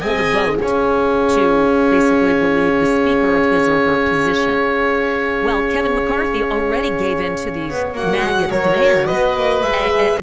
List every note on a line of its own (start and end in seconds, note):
0.00 0.58 C4
0.00 7.95 G#4
0.00 0.57 D#5
0.00 0.56 G#5
0.56 7.69 C#4
0.56 8.50 C#5
0.56 7.92 F5
7.69 7.93 B3
7.93 8.21 A#3
7.93 9.65 F#4
7.93 8.50 F#5
8.22 8.50 G#3
8.50 9.08 F#3
8.50 9.06 A#4
8.50 9.07 C#5
9.06 9.35 B3
9.06 10.19 B4
9.06 9.62 D#5
9.35 9.62 A#3
9.62 10.19 G#3
9.62 10.20 G#4
9.62 10.19 E5